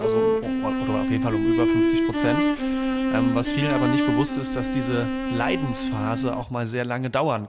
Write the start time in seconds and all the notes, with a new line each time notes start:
0.00 A3
0.44 C4
1.29 E4
2.13 D4
2.57 C4
3.44 D4
4.27 C4